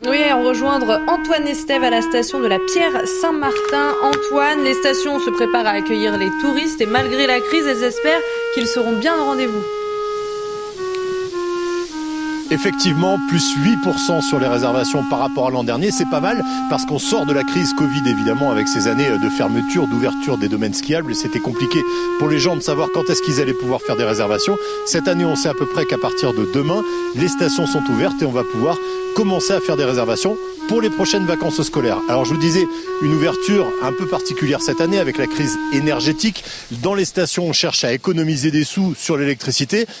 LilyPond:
\new Staff \with { instrumentName = "clarinet" } { \time 4/4 \tempo 4 = 53 dis'4. e'8 fis'4 gis'4 | fis'8 f'8 dis'4 gis'4 ais'4 | gis'4. fis'8 f'8 dis'8 cis'4~ | cis'2 c'4 cis'4~ |
cis'2~ cis'8 dis'8 f'4 | fis'4 gis'4 cis'8 fis'4 f'8 | cis'4 fis'2 dis'4 | e'4 fis'4. e'8 dis'4 | }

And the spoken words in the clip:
Oui, on rejoindre Antoine Estève à la station de la Pierre Saint-Martin. Antoine, les stations se préparent à accueillir les touristes et malgré la crise, elles espèrent qu'ils seront bien au rendez-vous. Effectivement, plus 8% sur les réservations par rapport à l'an dernier. C'est pas mal parce qu'on sort de la crise Covid, évidemment, avec ces années de fermeture, d'ouverture des domaines skiables. Et c'était compliqué pour les gens de savoir quand est-ce qu'ils allaient pouvoir faire des réservations. Cette année, on sait à peu près qu'à partir de demain, les stations sont ouvertes et on va pouvoir commencer à faire des réservations pour les prochaines vacances scolaires. Alors je vous disais, une ouverture un peu particulière cette année avec la crise énergétique. Dans les stations, on cherche à économiser des sous sur l'électricité.